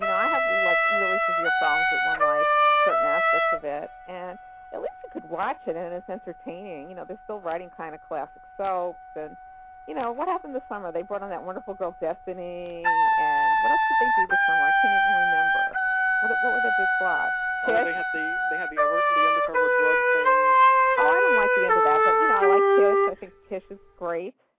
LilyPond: \new Staff \with { instrumentName = "trumpet" } { \time 4/4 \tempo 4 = 83 e''2 fis''4 d''4 | e''4 fis''2.~ | fis''1~ | fis''1~ |
fis''4.~ fis''16 a''2 g''16~ | g''4.~ g''16 fis''2~ fis''16~ | fis''2 d''4 b'4 | c''4 b'4 a'4 g'4 | }